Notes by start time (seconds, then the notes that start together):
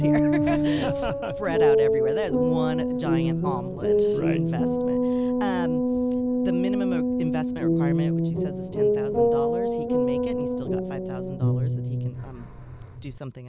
0.00 D4
0.77 C#4
1.52 A3
2.31 B3
3.03 E3
3.40 F#3
3.82 G#3
4.18 E3
4.56 B3
7.59 E3
8.35 F#3
8.74 G#3
9.13 A#3
9.88 B3
10.66 F#3
11.40 B2